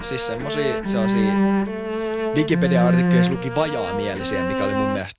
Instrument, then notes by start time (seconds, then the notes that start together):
cello
0.00 A#3
0.42 A3
0.84 G3
1.66 A3
2.51 F3
3.32 A#3
4.19 C4